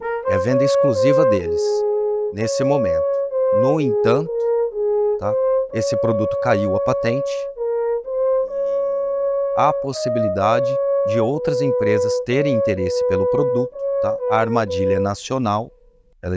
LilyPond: \new Staff \with { instrumentName = "horn" } { \time 4/4 \tempo 4 = 127 ais'8 c''8 cis''4 c''4 gis'4~ | gis'4 cis''2 c''4 | gis'4 ais'4 gis'4 c''4 | cis''1 |
ais'4 c''4 cis''2~ | cis''4 dis''4 cis''2 | b'2 cis''4 b'4~ | b'4 cis''4 b'8 ais'8 b'4 | }